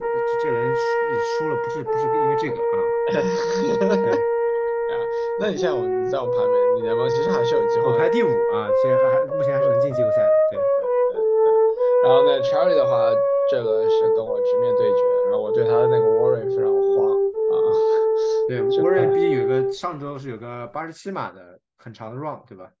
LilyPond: \new Staff \with { instrumentName = "horn" } { \time 4/4 \tempo 4 = 97 ais'2. a'4 | ais'1~ | ais'4 fis'4 b'4 ais'4~ | ais'2 c''4 cis''4 |
dis''4 cis''8 b'8 a'4 b'4 | cis''2 a'4 b'4~ | b'4 a'4. g'4. | a'2 g'2 | }